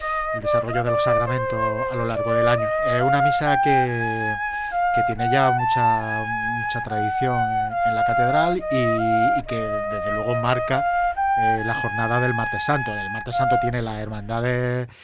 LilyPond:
\new Staff \with { instrumentName = "flute" } { \time 4/4 \tempo 4 = 140 dis''4 d''8 dis''16 f''16 d''4 c''4~ | c''4 d''4 dis''4 f''4 | g''4 gis''2 f''4 | fis''4 a''4 gis''2 |
fis''2 f''2 | dis''4 f''4 dis''2~ | dis''4 f''4 g''4 gis''4~ | gis''2. f''4 | }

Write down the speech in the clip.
el desarrollo de los sacramentos a lo largo del año. Es una misa que, que tiene ya mucha mucha tradición en, en la catedral y, que desde luego marca eh, la jornada del martes santo. El martes santo tiene las hermandades